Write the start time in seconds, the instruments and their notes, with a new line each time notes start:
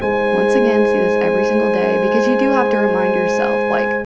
0.00 tuba G#3, trombone D#4, horn C5, trumpet G#5